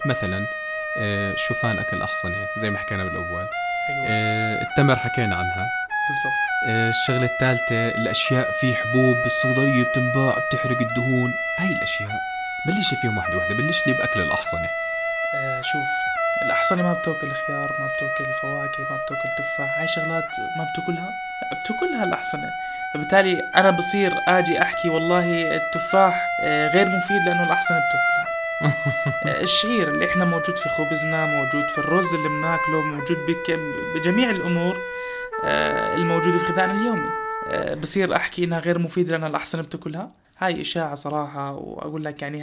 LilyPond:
\new Staff \with { instrumentName = "trumpet" } { \time 4/4 \tempo 4 = 51 dis''2. f''4 | fis''4 gis''8 fis''8 e''4 dis''4~ | dis''4~ dis''16 e''4 fis''4 dis''8.~ | dis''16 e''4 fis''8 e''8 dis''4.~ dis''16~ |
dis''16 e''4 fis''2~ fis''8. | g''4 e''4 f''4 g''8 f''8 | e''4 d''4 e''4 d''16 c''8. | b'2 a'2 | }